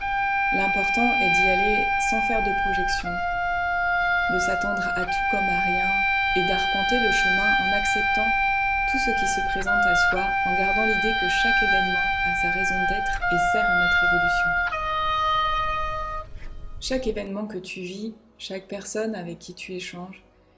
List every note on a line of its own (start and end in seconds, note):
0.00 3.04 G5
3.04 5.07 F5
5.07 9.65 G5
9.65 10.15 F5
10.15 13.20 G5
13.21 14.71 F5
14.71 16.23 D#5